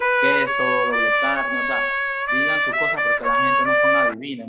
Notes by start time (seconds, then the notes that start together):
0.00 B4
0.46 C#5
0.91 D5
1.35 C#5
2.27 D5
2.72 E5
2.96 D5
3.23 C#5
3.65 D5